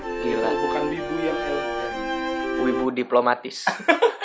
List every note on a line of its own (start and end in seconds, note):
0.00 0.95 C4
0.00 1.93 F4
0.00 0.96 A4
0.00 0.95 A5
0.95 1.91 A#3
0.95 1.91 D5
0.95 2.86 G5
1.91 2.86 C4
1.91 2.86 E4
1.91 2.38 C5
2.41 2.86 G4